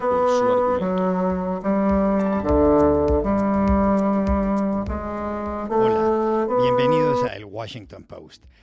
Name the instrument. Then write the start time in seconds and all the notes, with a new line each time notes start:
bassoon
0.00 B3
0.79 F#3
1.63 G3
2.43 D3
3.23 G3
4.88 G#3
5.68 A3
6.47 B3